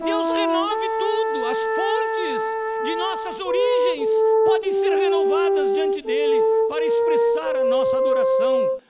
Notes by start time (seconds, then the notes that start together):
0.00 E4
0.67 A4
3.45 B4
3.97 A4
4.62 G4
6.04 A4
6.72 A#4
7.43 C5